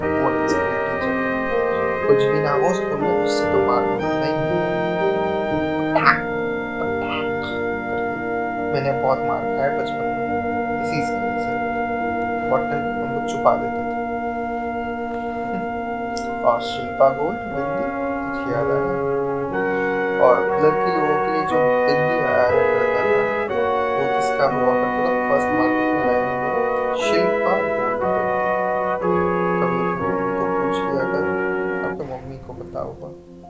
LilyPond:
<<
  \new Staff \with { instrumentName = "trumpet" } { \time 4/4 \tempo 4 = 60 dis''2. f''4 | g''2 f''2~ | f''1~ | f''1~ |
f''2.~ f''8 fis''8~ | fis''8 cis''4 dis''4 e''4 fis''8~ | fis''8 dis''2~ dis''8 e''4 | dis''4 cis''2 ais'4 | }
  \new Staff \with { instrumentName = "horn" } { \time 4/4 ais'4 c''2 ais'4~ | ais'1~ | ais'1~ | ais'1~ |
ais'2~ ais'8 gis'4 ais'8~ | ais'4. b'2 cis''8~ | cis''8 b'2.~ b'8~ | b'2 ais'4 fis'4 | }
  \new Staff \with { instrumentName = "trombone" } { \time 4/4 g'2 gis'4 d'4 | dis'2 d'2~ | d'1~ | d'1~ |
d'4. cis'2~ cis'8~ | cis'8 fis'2 gis'4 fis'8~ | fis'2. e'4 | fis'4 gis'4 cis'2 | }
  \new Staff \with { instrumentName = "tuba" } { \time 4/4 dis'8 cis'8 c'8 ais8 gis8 g8 gis8 g8 | dis8 f8 g8 dis8 ais2~ | ais1~ | ais1~ |
ais4. cis'4 cis4 fis8~ | fis4. b4 ais8 gis8 ais8~ | ais8 b4 dis'8 b8 ais8 gis4 | fis4 f4 fis2 | }
>>